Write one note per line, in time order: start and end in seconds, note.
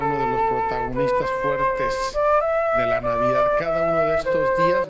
0.00 0.91 A4
0.94 1.21 B4
1.21 2.12 C5
2.13 2.40 D5
2.40 3.01 E5
3.02 3.63 D5
3.63 4.23 E5
4.24 4.84 C5